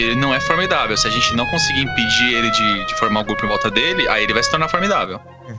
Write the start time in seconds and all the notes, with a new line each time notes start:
0.00 C#5
0.94 D#5
1.38 G#5
1.85 F#5
2.32 E5
2.77 D#5
3.25 C#5
3.70 B4
4.15 C#5
4.62 E5